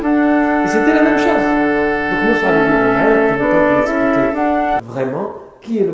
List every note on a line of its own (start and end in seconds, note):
0.00 0.96 D4
0.00 2.41 D4
0.00 4.79 A4
0.00 2.41 F#5
1.01 2.43 D3
2.41 3.39 A3
2.41 3.36 C#4
2.41 3.37 E5
3.36 3.87 B3
3.36 3.84 D4
3.36 3.86 D5
3.84 4.32 C#4
3.84 4.32 E4
3.84 4.34 E5
4.32 4.79 D4
4.32 4.79 F#5